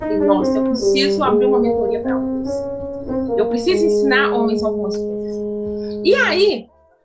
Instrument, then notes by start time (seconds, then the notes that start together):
tuba
0.01 D#4
0.20 D4
0.40 C4
0.80 G3
1.25 G#3
1.63 A#3
2.04 C4
2.45 C#4
3.08 C4
3.28 A#3
3.69 G#3